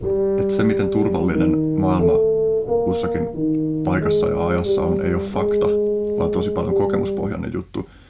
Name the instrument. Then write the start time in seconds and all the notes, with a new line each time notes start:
tuba
0.01 G3
1.30 D#3
1.99 A3
2.67 A#3
3.34 D#3
4.00 G#3
4.64 G3
5.35 G#3
6.67 G3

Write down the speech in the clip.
että se miten turvallinen maailma kussakin paikassa ja ajassa on, ei ole fakta, vaan tosi paljon kokemuspohjainen juttu